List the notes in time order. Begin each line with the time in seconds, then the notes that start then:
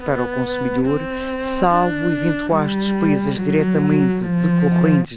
0.00 B3
0.85 C4
1.70 D4
2.50 G3
3.37 F#3
4.22 F3